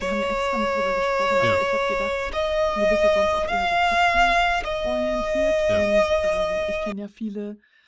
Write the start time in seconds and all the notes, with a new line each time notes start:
0.00 C#5
2.32 D#5
3.47 F5
4.64 D#5